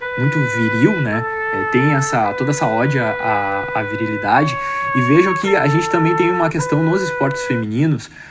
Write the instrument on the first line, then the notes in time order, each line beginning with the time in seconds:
trumpet
0.00 B4
1.11 A4
2.23 B4
4.34 C#5
5.44 A4
6.58 B4